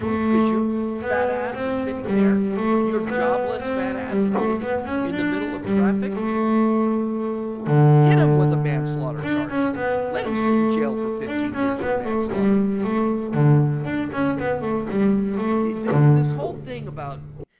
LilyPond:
\new Staff \with { instrumentName = "double bass" } { \time 4/4 \tempo 4 = 117 a2 b4 c'4 | g4 a4 b4 c'4 | g8 a8 b8 cis'8 d'4 g4 | a2. d4~ |
d2 d'8 cis'8 b4 | a2 d'8 cis'8 b8 a8 | g4 a4 d4 d'8 cis'8 | b8 a8 g4 a4 d4 | }